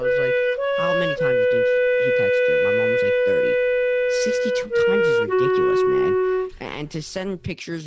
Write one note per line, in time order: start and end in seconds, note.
0.00 0.57 B4
0.57 1.17 C#5
1.17 4.66 B4
4.69 5.27 A#4
5.27 6.48 F#4